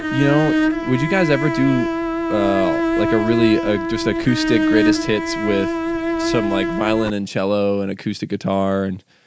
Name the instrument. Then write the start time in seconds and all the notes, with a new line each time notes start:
cello
0.00 D#4
0.71 E4
4.25 D#4
4.93 E4